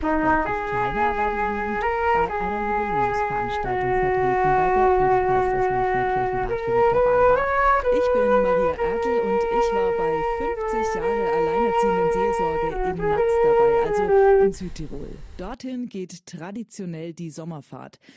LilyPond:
\new Staff \with { instrumentName = "flute" } { \time 4/4 \tempo 4 = 132 dis'4 gis'2. | ais'4 gis'2. | fis'1~ | fis'2~ fis'16 ais'4 b'8.~ |
b'16 cis''4 b'2 ais'8.~ | ais'2.~ ais'16 a'8.~ | a'16 ais'2.~ ais'8. | fis'8 gis'8 ais'4. gis'8 g'4 | }